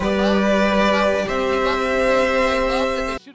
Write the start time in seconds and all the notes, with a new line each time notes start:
0.00 G3 G4 B4 D5
1.26 C4 C5 E5